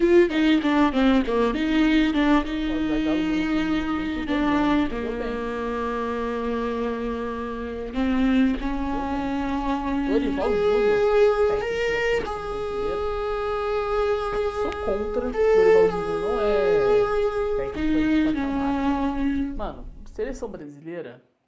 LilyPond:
\new Staff \with { instrumentName = "viola" } { \time 4/4 \tempo 4 = 98 f'8 dis'8 d'8 c'8 ais8 dis'4 d'8 | dis'2. d'4 | ais1~ | ais4 c'4 cis'2~ |
cis'4 gis'2 ais'4 | gis'1~ | gis'4 a'4 gis'2~ | gis'4 dis'4 cis'2 | }